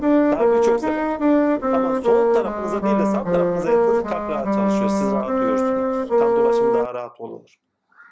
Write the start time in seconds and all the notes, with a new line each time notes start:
0.00 D4
0.38 A#3
0.81 D#4
1.19 D4
1.60 C4
2.03 A#3
2.43 G#3
2.80 G3
3.24 F3
3.65 A#3
4.02 G#3
4.43 G3
5.25 C4
6.09 A#3